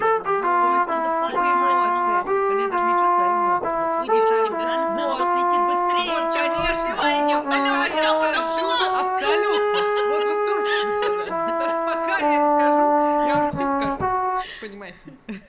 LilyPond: \new Staff \with { instrumentName = "trombone" } { \time 4/4 \tempo 4 = 133 a'8 g'8 f'4 e'4 f'4~ | f'4 g'4 f'2 | e'4 a'4 e'4. f'8~ | f'4. e'2 d'8~ |
d'8 cis'4 dis'4 e'4 fis'8~ | fis'8 gis'2.~ gis'8~ | gis'4 e'2 d'4~ | d'2 cis'4 fis'4 | }